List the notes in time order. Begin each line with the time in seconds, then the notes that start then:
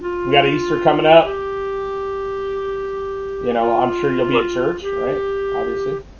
0.00 F4
1.23 G4
3.59 F4
4.81 G4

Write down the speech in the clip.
We got Easter coming up. You know, I'm sure you'll be at church, right? Obviously.